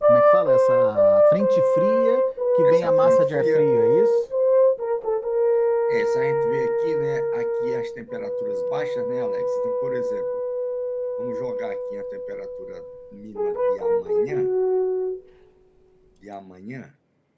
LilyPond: \new Staff \with { instrumentName = "horn" } { \time 4/4 \tempo 4 = 126 d''4 c''4 d''4 c''4~ | c''4 b'4 c''4 ais'4~ | ais'4 c''4 ais'8 a'8 ais'4~ | ais'1~ |
ais'4 b'2.~ | b'1~ | b'1 | gis'8 b'8 ais'8 gis'8 fis'2 | }